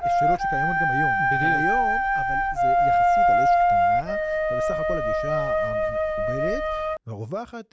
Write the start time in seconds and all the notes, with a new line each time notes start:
0.00 F5
0.38 G5
2.55 F5
4.05 D#5